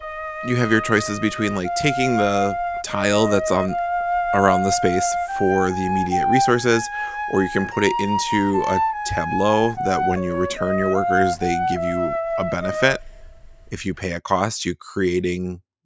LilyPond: \new Staff \with { instrumentName = "flute" } { \time 4/4 \tempo 4 = 148 dis''1 | f''2. dis''4~ | dis''4 f''2.~ | f''4 g''4 gis''4 g''4 |
gis''2. ais''4~ | ais''4 a''4 gis''2 | fis''4 cis''4 dis''4 f''4 | fis''4 e''2 dis''4 | }